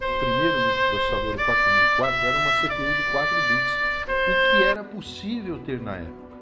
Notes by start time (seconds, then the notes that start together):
0.01 C5
1.37 D5
2.02 E5
2.69 D5
4.07 C5